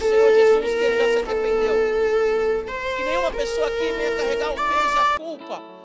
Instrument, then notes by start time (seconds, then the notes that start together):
viola
0.00 A4
0.62 A#4
1.25 A4
2.68 C5
3.33 A#4
4.56 D5